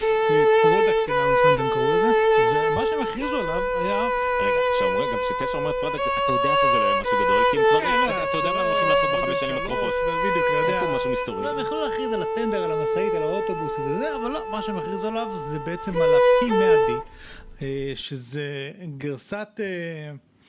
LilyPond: \new Staff \with { instrumentName = "violin" } { \time 4/4 \tempo 4 = 113 a'2 b'4 a'4~ | a'2 b'2~ | b'2.~ b'16 cis''8.~ | cis''4~ cis''16 b'4 a'8 b'8 cis''8.~ |
cis''2~ cis''16 b'4.~ b'16~ | b'4~ b'16 a'2~ a'8.~ | a'1~ | a'2 b'4 a'4 | }